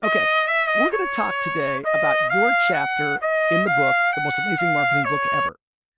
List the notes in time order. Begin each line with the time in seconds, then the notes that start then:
0.02 D#5
0.47 E5
0.67 D#5
0.91 C#5
1.84 D#5
2.29 F5
2.73 F#5
3.21 D#5
3.66 F5
4.13 F#5
4.58 F5
5.04 C#5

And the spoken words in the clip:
Okay. We're going to talk today about your chapter in the book, the most amazing marketing book ever.